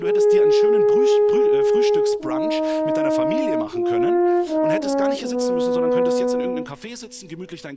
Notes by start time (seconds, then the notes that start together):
0.00 G#4
2.20 D#4
3.72 F4
4.46 D#4
4.80 C#4
5.22 B3